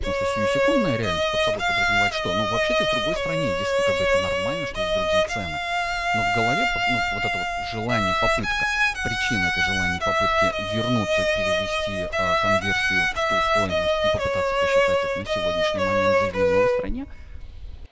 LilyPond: \new Staff \with { instrumentName = "violin" } { \time 4/4 \tempo 4 = 114 cis''2 dis''4 f''4 | dis''2 cis''2~ | cis''4 dis''4 f''2~ | f''2. e''4 |
gis''4 fis''2 e''4 | dis''2. e''4 | fis''4 e''4 dis''4 cis''4~ | cis''4 dis''4 cis''4 b'4 | }